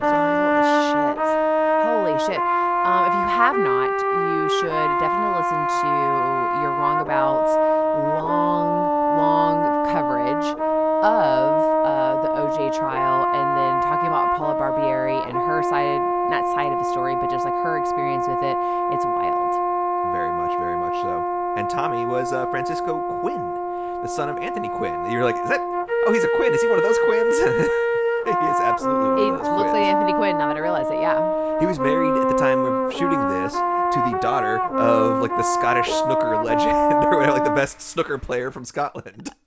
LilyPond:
\new Staff \with { instrumentName = "trombone" } { \time 4/4 \tempo 4 = 51 d'4 dis'4 f'4 g'4 | f'2 dis'4 d'4~ | d'4 dis'2 f'4~ | f'16 dis'8. f'2.~ |
f'1~ | f'2 ais'2 | f'8 c'8 d'4 dis'4 c'4 | cis'8 f'8 fis'8 c'8 f'8 dis'8 d'4 | }